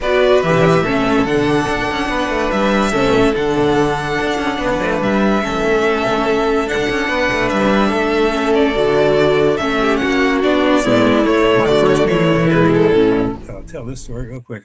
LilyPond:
<<
  \new Staff \with { instrumentName = "violin" } { \time 4/4 \tempo 4 = 144 d''4 e''2 fis''4~ | fis''2 e''2 | fis''1 | e''1 |
fis''2 e''2~ | e''8 d''2~ d''8 e''4 | fis''4 d''2 cis''4 | d''8 cis''16 d''16 cis''4 b'8 a'4. | }
  \new Staff \with { instrumentName = "violin" } { \time 4/4 b'2 a'2~ | a'4 b'2 a'4~ | a'2. b'4~ | b'4 a'2.~ |
a'4 b'2 a'4~ | a'2.~ a'8 g'8 | fis'2 e'2 | fis'4 e'2. | }
  \new Staff \with { instrumentName = "viola" } { \time 4/4 fis'4 g'4 cis'4 d'4~ | d'2. cis'4 | d'1~ | d'4 cis'2. |
d'1 | cis'4 fis'2 cis'4~ | cis'4 d'4 b4 a4~ | a2 gis4 cis'4 | }
  \new Staff \with { instrumentName = "cello" } { \time 4/4 b4 e4 a4 d4 | d'8 cis'8 b8 a8 g4 a4 | d2 d'8 cis'8 b8 a8 | g4 a2. |
d'8 cis'8 b8 a8 g4 a4~ | a4 d2 a4 | ais4 b4 gis4 a4 | d4 e2 a,4 | }
>>